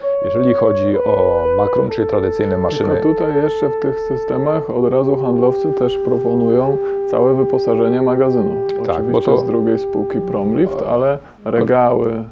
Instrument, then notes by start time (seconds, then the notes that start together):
horn
0.00 C#5
0.93 B4
1.88 A4
4.76 G4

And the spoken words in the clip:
Jeżeli chodzi o makrum, czyli tradycyjne maszyny. Tylko tutaj jeszcze w tych systemach od razu handlowcy też proponują całe wyposażenie magazynu. Tak, bo Oczywiście to- z drugiej spółki Promlift, ale regały.